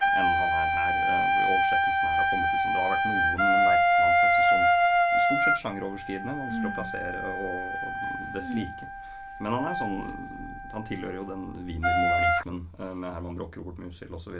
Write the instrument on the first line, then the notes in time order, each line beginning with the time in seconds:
trumpet
0.00 G5
3.37 F5
5.60 G5
11.83 F5